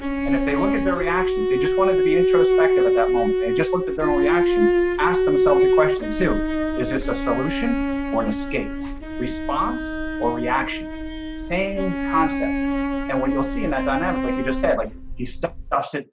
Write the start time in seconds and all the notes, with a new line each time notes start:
0.00 C#4
0.96 F#4
4.00 F4
4.99 F#4
6.01 D#4
7.01 C#4
9.00 D#4
11.75 C#4
13.74 C4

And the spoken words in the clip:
And if they look at their reaction, they just wanted to be introspective at that moment, and just looked at their own reaction, ask themselves a question too: Is this a solution or an escape? Response or reaction? Same concept and what you'll see in that dynamic, like you just said, like he stuffs it